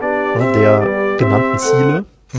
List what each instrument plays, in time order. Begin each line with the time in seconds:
0.00 tuba B3, trombone D4, horn G4, trumpet D5
0.39 trombone C4, tuba C4, trumpet E5
0.80 trombone G3, tuba B3, trumpet D5
1.18 trombone C4, tuba C4, trumpet E5
1.61 tuba A3, horn A4, trumpet F#5